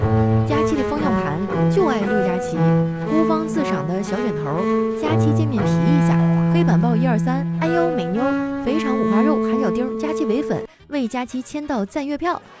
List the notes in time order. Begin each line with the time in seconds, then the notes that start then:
0.00 A2
0.50 A3
0.73 G#3
1.01 F#3
1.54 E3
1.77 A3
2.05 B3
2.55 E3
3.05 A3
3.55 F#3
4.06 G#3
4.56 A3
5.07 A2
5.60 E3
7.64 B3
8.15 C#4
8.66 A3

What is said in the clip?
佳期的方向盘就爱六加七，孤芳自赏的小卷头，佳期见面皮一下，黑板报一二三，哎呦美妞，肥肠五花肉，韩小丁，佳期唯粉为佳期签到赞月票，